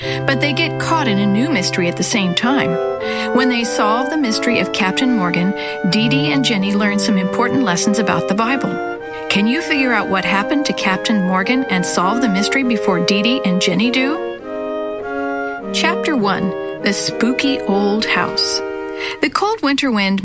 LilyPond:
<<
  \new Staff \with { instrumentName = "clarinet" } { \time 4/4 \tempo 4 = 100 c''2.~ c''8 d''8 | e''4 fis''4 g''4 e''4 | fis''2. d''4~ | d''4 dis''4 f''4 g''4~ |
g''2 gis''4 g''4 | f''4 dis''2 cis''4 | dis''4 f''4 dis''4 cis''4 | b'2 ais'2 | }
  \new Staff \with { instrumentName = "horn" } { \time 4/4 g'1 | c''2 b'4 a'4~ | a'2. b'4~ | b'4 c''4 ais'2~ |
ais'4 c''2 ais'4 | gis'8 ais'8 c''2 ais'4 | gis'2 ais'4 g'4 | gis'8 g'8 gis'4 g'2 | }
  \new Staff \with { instrumentName = "horn" } { \time 4/4 e'2.~ e'8 f'8 | g'4 a'4 d'4 e'4 | d'1 | g'2 f'4 dis'4~ |
dis'2. cis'8 dis'8 | f'8 g'8 gis'2 f'4 | dis'4 cis'4 ais4 dis'4~ | dis'1 | }
  \new Staff \with { instrumentName = "double bass" } { \time 4/4 c1 | c'8 b8 a4 b4 cis'4 | d'2 d4 g4~ | g4 c'4 d'4 dis'4 |
d'4 c'4 gis4 ais8 c'8 | cis'4 gis2 ais4 | c'4 cis'4 g4 dis4 | gis8 ais8 b8 cis'8 dis'2 | }
>>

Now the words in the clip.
But they get caught in a new mystery at the same time. When they solve the mystery of Captain Morgan, Dee Dee and Jenny learn some important lessons about the Bible. Can you figure out what happened to Captain Morgan and solve the mystery before Dee Dee and Jenny do? Chapter 1 The Spooky Old House. The cold winter wind